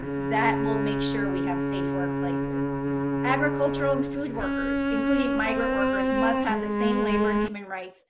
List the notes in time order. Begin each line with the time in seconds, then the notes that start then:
0.00 C#3
4.41 C#4
5.44 C4
6.47 G#3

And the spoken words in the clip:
that will make sure we have safe workplaces. Agricultural and food workers, including migrant workers, must have the same labor and human rights